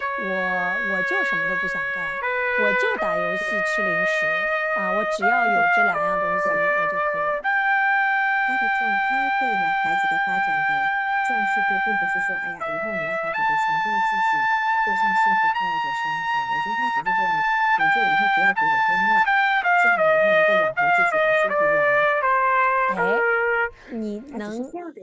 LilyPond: \new Staff \with { instrumentName = "trumpet" } { \time 4/4 \tempo 4 = 81 cis''2. b'4 | dis''2. f''4 | d''2 g''2~ | g''1~ |
g''4 e''4 a''2~ | a''4 ais''2 a''4 | g''4 a''4 g''8 f''8 dis''4 | f''8 dis''8 d''4 c''4 ais'4 | }